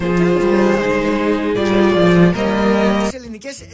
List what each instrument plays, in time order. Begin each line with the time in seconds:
0.00 cello F3, viola F4, violin G#4 C5
0.41 cello G3
0.79 cello G#3, viola D#4
1.55 cello G3, viola F4, violin D5
1.94 cello F3
2.32 cello G3, viola A#3, violin A#4 D#5